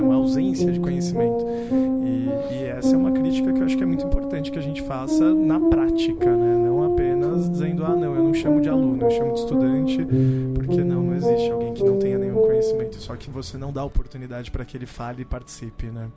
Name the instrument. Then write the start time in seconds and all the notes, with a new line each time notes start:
tuba
0.00 C4
0.58 F3
1.14 A#3
1.70 C4
2.25 C#4
2.82 C4
3.94 C#4
5.06 D#4
5.60 E4
6.20 F4
7.30 F3
7.86 F4
8.14 E4
8.44 D4
8.69 C4
9.01 A#3
9.51 C4
10.10 C3
10.67 F3
11.21 A#3
11.78 G3
12.33 A3